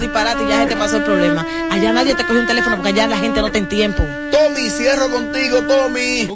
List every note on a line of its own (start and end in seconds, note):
0.00 0.31 D4
0.31 0.66 C#4
0.71 1.37 D4
1.37 2.06 E4
2.11 2.77 F4
2.77 3.46 C#4
3.49 6.28 D4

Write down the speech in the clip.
disparate y ya se te pasó el problema. Allá nadie te coge un teléfono porque allá la gente no tiene tiempo. Tommy, cierro contigo, Tommy. Un